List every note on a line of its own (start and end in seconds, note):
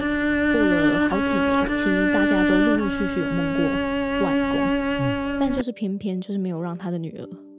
0.00 1.10 D4
1.10 1.66 C#4
1.67 2.79 D4
2.79 5.59 C#4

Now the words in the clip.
过了好几年，其实大家都陆陆续续有梦过外公。嗯，但就是偏偏就是没有让他的女儿，